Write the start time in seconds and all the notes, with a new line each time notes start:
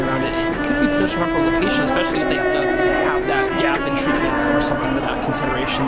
0.00 E4
0.56 D4
1.09 E4
1.61 D4
1.87 E4
2.15 F#4
3.23 G4
3.48 E4
3.77 C#4
4.04 D4
4.18 E4
4.29 D4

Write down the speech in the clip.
around it, it could be potentially harmful to the patient, especially if they have to have that gap in treatment or something that consideration